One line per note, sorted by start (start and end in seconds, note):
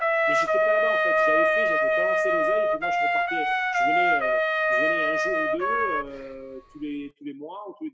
0.00 0.46 E5
0.46 2.81 D#5
2.81 3.27 F5
3.27 3.74 F#5
3.74 4.20 F5
4.20 5.59 D#5
5.59 6.06 C#5